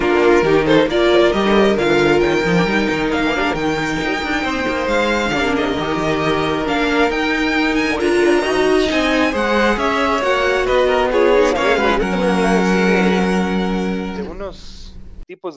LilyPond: <<
  \new Staff \with { instrumentName = "violin" } { \time 4/4 \tempo 4 = 135 ais'4. c''8 d''4 dis''4 | f''4 g''2 f''4 | g''2. f''4~ | f''8 dis''2~ dis''8 f''4 |
g''4. gis''8 ais''2 | gis''4 fis''4 e''4 fis''4 | dis''4 cis''4 f''4 fis''4~ | fis''1 | }
  \new Staff \with { instrumentName = "violin" } { \time 4/4 f'4 g'8 a'8 ais'2~ | ais'1~ | ais'2 c''2 | ais'1~ |
ais'2. dis''4~ | dis''4 c''4 cis''2 | b'8 ais'8 gis'4 cis''8 b'8 ais'4~ | ais'1 | }
  \new Staff \with { instrumentName = "viola" } { \time 4/4 d'4 dis'4 f'4 g'4 | f'4. dis'16 d'16 dis'4. d'8 | dis'1 | d'4 g'2 d'4 |
dis'2 f'4 fis'4 | dis'4 gis'2 fis'4~ | fis'4 f'8 dis'8 cis'2~ | cis'1 | }
  \new Staff \with { instrumentName = "cello" } { \time 4/4 ais4 dis4 ais4 g4 | d4 dis8 f8 g8 dis8 ais4 | dis4 dis'8 d'8 c'8 ais8 gis4 | ais4 dis2 ais4 |
dis'2 d'4 dis'4 | c'4 gis4 cis'4 ais4 | b2 ais8 gis8 fis4~ | fis1 | }
>>